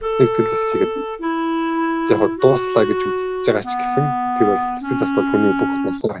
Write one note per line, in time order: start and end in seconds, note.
0.01 1.19 A4
1.19 2.37 E4
2.37 3.57 F#4
3.63 4.81 B3
4.81 6.01 C#4